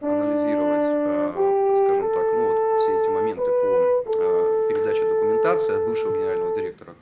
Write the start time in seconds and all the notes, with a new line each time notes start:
0.01 D4
1.35 G4
2.01 A4
3.37 B4
4.06 A4